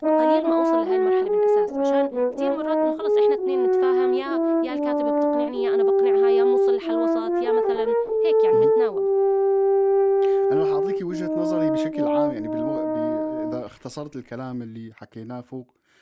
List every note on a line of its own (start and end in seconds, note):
0.02 0.43 D#4
0.43 0.85 E4
0.85 1.25 F#4
1.25 1.68 G#4
1.68 2.11 C#4
2.11 2.32 B3
2.35 2.55 C#4
2.55 2.97 D#4
2.98 3.37 G#4
3.37 4.22 F#4
4.25 4.68 E4
4.68 5.53 D4
5.54 6.81 G4
6.81 7.23 E4
7.23 7.44 F4
7.44 7.64 A4
7.64 7.74 G4
7.75 7.84 A4
7.84 8.06 A#4
8.07 8.91 A4
8.91 11.04 G4
11.10 11.92 D#4
11.92 12.34 D4
12.34 13.62 D#4